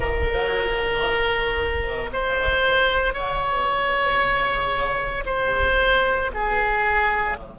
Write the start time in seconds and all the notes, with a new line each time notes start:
0.00 A#4
2.12 C5
3.13 C#5
5.25 C5
6.33 G#4